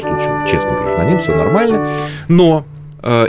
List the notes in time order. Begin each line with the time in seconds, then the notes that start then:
0.00 D3 D4 F#4 D5
0.43 G3 B4
0.65 F#3
0.84 G3 E5
1.08 E3
1.26 A3 C#4 A4
1.68 D3 F#4 D5